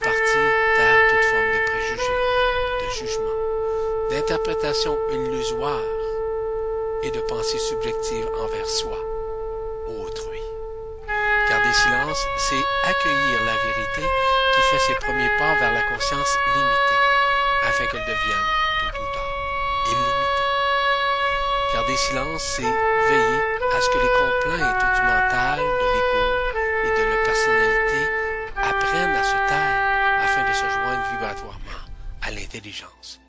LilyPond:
\new Staff \with { instrumentName = "oboe" } { \time 4/4 \tempo 4 = 61 a'2 b'4 a'4~ | a'1~ | a'2.~ a'16 gis'8.~ | gis'16 cis''2 c''4 gis'8.~ |
gis'16 cis''2 dis''4 cis''8.~ | cis''2. a'4 | b'4 fis'4 b'4 a'4~ | a'4 g'2. | }